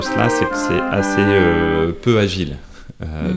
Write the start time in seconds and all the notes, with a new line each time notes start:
0.00 C4 D#4 G4 C5
0.23 A#3
0.49 G#3 D4 F4
0.72 C4
0.92 G3 D4 G4 B4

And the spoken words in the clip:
cela, c'est que c'est assez peu agile. Mm.